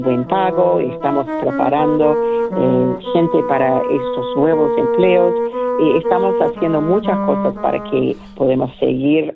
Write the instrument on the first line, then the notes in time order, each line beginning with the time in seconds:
bassoon
0.00 E4
0.25 E3
0.99 E4
1.26 D#4
1.46 C#4
1.76 B3
1.98 A#3
2.49 F#3
3.03 B3
4.49 A#3
5.50 B3
6.02 A#3
6.55 G#3
7.02 G3
7.54 G#3